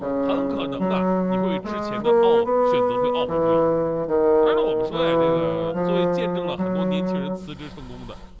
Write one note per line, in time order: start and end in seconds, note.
0.00 0.79 C#3
0.79 1.61 F#3
1.63 2.02 G#3
2.02 2.44 A#3
2.44 3.26 B3
3.27 4.07 E3
4.07 4.89 D#3
4.91 5.73 E3
5.73 6.55 F3
6.57 7.39 F#3